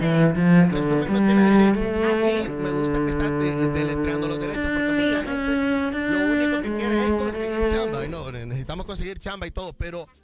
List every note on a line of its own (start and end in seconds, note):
0.00 0.35 E3
0.35 0.70 F3
0.70 1.05 D3
1.08 1.74 G3
1.74 2.44 A3
2.46 4.53 D3
4.53 5.23 D4
5.25 5.92 C#4
5.92 6.62 D4
6.64 7.33 G#3
7.33 8.03 A3